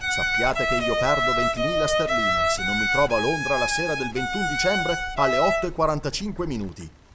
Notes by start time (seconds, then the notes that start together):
0.00 F#5
0.55 E5
0.80 D#5
1.04 E5
1.56 D#5
2.07 E5
2.57 F#5
3.10 G#5
4.15 F#5
5.16 E5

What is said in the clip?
Sappiate che io perdo 20.000 sterline se non mi trovo a Londra la sera del 21 dicembre alle 8.45 minuti.